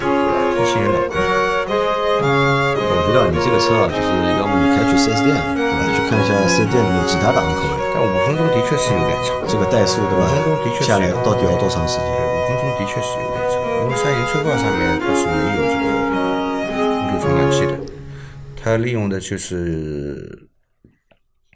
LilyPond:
<<
  \new Staff \with { instrumentName = "violin" } { \time 4/4 \tempo 4 = 108 cis''2 fis''4 dis''4 | f''4 dis''4 cis''4 dis''4 | f''2 fis''4 gis''4 | fis''2 cis''4 dis''4~ |
dis''4 cis''2. | dis''1~ | dis''4 f''4 fis''4 f''4~ | f''4 dis''2 cis''4 | }
  \new Staff \with { instrumentName = "saxophone" } { \time 4/4 gis'4 ais'8 c''8 cis''4 c''4 | cis''4 c''4 ais'4 gis'4~ | gis'2 ais'4 b'4 | ais'8 gis'8 ais'2 b'4~ |
b'4 ais'2. | b'1~ | b'2 ais'4 gis'4 | ais'2 gis'2 | }
  \new Staff \with { instrumentName = "clarinet" } { \time 4/4 f'2 ais'4 gis'4~ | gis'4. fis'8 f'4 dis'4 | cis'1~ | cis'2 fis'2~ |
fis'1~ | fis'1~ | fis'4 gis'4 cis'8 dis'8 f'8 dis'8 | cis'2 c'4 f'4 | }
  \new Staff \with { instrumentName = "double bass" } { \time 4/4 cis'8 c'8 ais4 fis4 gis4 | cis4 gis4 ais4 c'4 | cis'2 ais8 gis8 fis8 f8 | fis2. b4 |
b,4 fis2. | b,1 | b8 ais8 gis4 ais8 c'8 cis'8 c'8 | ais8 gis8 fis4 gis4 cis4 | }
>>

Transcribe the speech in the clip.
对吧？天气也冷了嘛。那我觉得啊你这个车啊，就是要么你开去四 S 店，对嗯吧？去看一下四 S 店里面其他的昂科威啊，但五分钟的确是有点长，这个怠速对吧？五分钟的确是下来到底要多长时间？对，五分钟的确是有点长，因为三元催化上面它是没有这个温度传感器的，它利用的就是